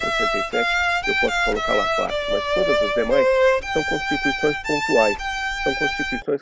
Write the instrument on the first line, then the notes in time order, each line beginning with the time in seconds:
violin
0.00 E5
0.52 F5
1.03 G5
1.28 F5
1.55 E5
2.09 D5
3.10 C5
3.62 G5
4.64 A5
5.18 G5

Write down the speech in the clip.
67 eu possa colocar lá à parte, mas todas as demais são constituições pontuais, são constituições